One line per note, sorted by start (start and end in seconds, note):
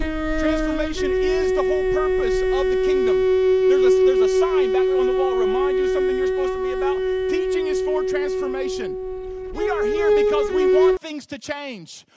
0.00 0.94 D#4
0.95 9.52 F#4
9.55 10.49 G#4
10.49 10.97 F#4